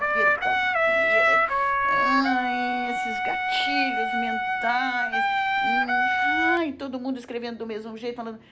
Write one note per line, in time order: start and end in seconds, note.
0.00 0.37 D5
0.41 0.74 F#5
0.74 1.47 E5
1.49 2.22 C#5
2.24 5.12 F#5
5.12 5.85 G5
5.87 6.57 F#5